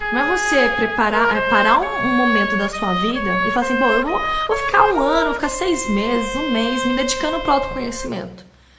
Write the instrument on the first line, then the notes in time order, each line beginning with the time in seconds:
oboe
0.00 G#4
1.12 A#4
1.33 C5
1.81 C#5
2.71 D#5
3.14 C#5
3.60 C5
4.06 D#5
4.49 C#5
4.71 C5
4.94 A#4
5.41 C5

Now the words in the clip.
Não é você preparar, é parar um, um, momento da sua vida e falar assim, bom, eu vou, vou ficar um ano, vou ficar seis meses, um mês, me dedicando para o autoconhecimento.